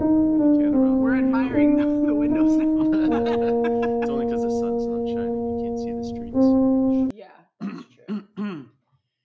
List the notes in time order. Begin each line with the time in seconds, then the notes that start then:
0.00 D#4
0.38 D4
0.72 C4
1.53 D4
2.30 D#4
3.07 A#3
6.33 C4